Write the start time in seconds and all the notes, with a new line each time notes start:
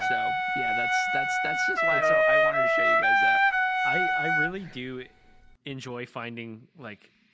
0.00 F#5
1.76 E5
2.01 D#5
2.52 E5
3.02 G5
3.51 F#5